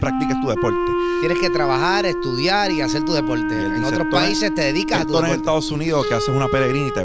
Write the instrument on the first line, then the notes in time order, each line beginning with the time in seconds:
clarinet
0.00 C4
0.52 F4
2.60 D#4
5.99 G#4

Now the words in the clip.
practiques tu deporte. tienes que trabajar, estudiar y hacer tu deporte. En dice, otros "Esto no es- países te dedicas a tu es en deporte. Estados Unidos que haces una peregrina y te